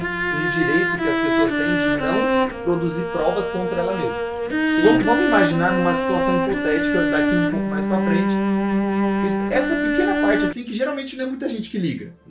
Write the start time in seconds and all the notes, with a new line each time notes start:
0.00 F4
0.98 E4
1.49 D4
1.99 C4
2.50 A#3
4.50 D#4
5.03 D4
5.50 C4
6.52 D4
7.51 G3
9.52 D4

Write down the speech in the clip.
um direito que as pessoas têm de não produzir provas contra ela mesma. Sim. Vamos, vamos imaginar numa situação hipotética daqui um pouco mais pra frente. Essa pequena parte, assim, que geralmente não é muita gente que liga.